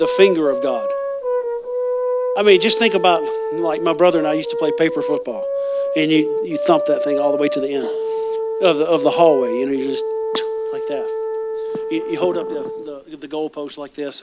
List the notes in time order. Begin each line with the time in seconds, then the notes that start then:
0.00 B4
0.41 C#5
1.22 B4
1.42 A#4
1.63 B4
2.42 A4
4.06 C#5
4.42 A#4
4.85 B4
5.27 C#5
6.11 A4
6.50 D5
7.71 A4
8.89 B4
9.74 A4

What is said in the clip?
the finger of God. I mean, just think about like my brother and I used to play paper football, and you, you thump that thing all the way to the end of the, of the hallway. You know, you just like that. You, you hold up the, the, the goalpost like this,